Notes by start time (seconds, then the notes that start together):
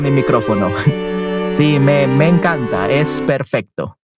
0.00 D#4 F#4 A4 C5
0.42 G4
0.83 F#3 D4 A4 D5
1.62 G3 G4 A#4
2.46 D3 F#4 A4
2.92 C4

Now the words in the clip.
mi micrófono. Sí, me, me encanta, es perfecto,